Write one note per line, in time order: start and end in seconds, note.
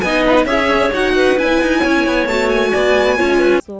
0.00 0.45 B3
0.00 0.47 D#4
0.00 0.46 D#5
0.00 0.23 G#5
0.25 0.45 B4
0.45 0.90 C#4
0.45 0.92 G#4
0.45 1.14 C#5
0.45 0.90 E5
0.92 1.37 D#4
0.92 1.38 F#4
0.92 1.38 F#5
1.15 1.79 B4
1.38 2.28 E4
1.38 1.61 E4
1.38 2.27 G#5
1.61 1.83 D#4
1.79 2.06 C#4
1.79 2.70 C#5
2.06 2.26 B3
2.26 2.71 A3
2.26 3.17 F#4
2.26 2.49 A5
2.49 3.60 G#5
2.72 3.19 B3
2.72 3.17 D5
3.17 3.60 C#4
3.17 3.60 F4
3.17 3.38 C#5
3.38 3.60 B4